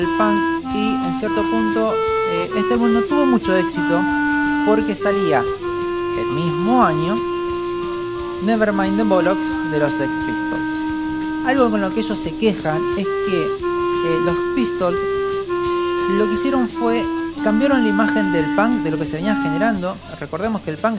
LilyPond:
\new Staff \with { instrumentName = "clarinet" } { \time 4/4 \tempo 4 = 97 e'4 c'4 e'4 a'4 | fis'8 g'8 f'8 e'8 d'2 | g'4 f'2.~ | f'2 dis'2~ |
dis'1~ | dis'8 f'8 g'4 f'2 | g'4 f'2 e'4 | d'2. cis'4 | }